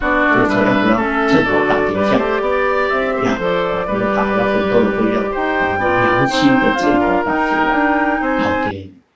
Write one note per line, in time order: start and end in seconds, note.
0.00 0.25 B3
0.00 0.97 D4
0.00 0.48 F#4
0.00 0.49 D5
0.29 0.46 A3
0.46 0.95 G3
0.46 0.96 B4
0.46 1.44 E5
0.95 1.43 A3
0.95 1.44 C#4
0.95 1.93 A4
1.44 1.93 D3
1.44 1.93 F#4
1.44 2.89 D5
1.93 2.17 G3
1.93 3.37 G4
1.93 2.16 B4
2.16 2.40 A3
2.16 2.41 C5
2.40 2.89 B3
2.40 3.15 D5
2.89 3.39 C4
2.89 3.38 E5
3.15 3.86 C5
3.37 3.87 F3
3.37 3.86 A4
3.37 5.34 D5
3.86 5.33 G3
3.86 5.80 G4
3.86 5.31 B4
5.31 5.77 D#4
5.31 5.79 C5
5.31 6.74 G5
5.77 6.26 B3
5.77 6.27 F4
5.77 6.27 D5
6.27 6.80 C4
6.27 6.76 D#4
6.27 7.00 C5
6.74 7.25 D4
6.74 7.25 F4
6.74 7.23 F5
7.00 8.21 A#4
7.25 7.71 D#4
7.25 8.71 D#4
7.25 8.23 G5
7.71 8.19 D4
8.20 8.69 C4
8.20 8.69 C5
8.20 8.71 G#5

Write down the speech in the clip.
这个时候要不要趁火打劫一下？要啊，因为他还要很多的费用，然后有良心的趁火打劫了，好给